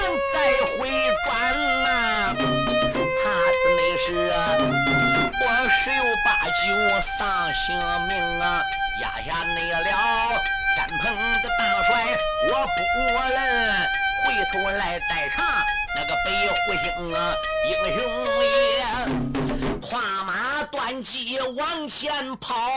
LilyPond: \new Staff \with { instrumentName = "violin" } { \time 4/4 \tempo 4 = 102 cis''4. dis''8 f''2 | dis''4 c''2 dis''4 | f''4 g''4 gis''4 f''4 | g''1 |
gis''4. g''4 gis''8 g''8 f''8~ | f''8 dis''4 f''4 g''4.~ | g''4. gis''4. f''4~ | f''4 dis''2 cis''4 | }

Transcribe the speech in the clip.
再回转呐，怕的那是我十有八九丧性命啊！压下那了天蓬的大帅，我不认，回头来再唱。那个白虎星啊，英雄也，跨马断戟往前跑